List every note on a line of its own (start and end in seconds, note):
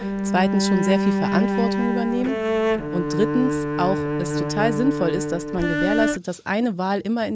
0.00 2.24 G3
2.27 2.79 A3
2.79 5.59 D3
5.59 6.16 D4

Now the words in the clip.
zweitens schon sehr viel Verantwortung übernehmen und drittens auch es total sinnvoll ist, dass man gewährleistet, dass eine Wahl immer in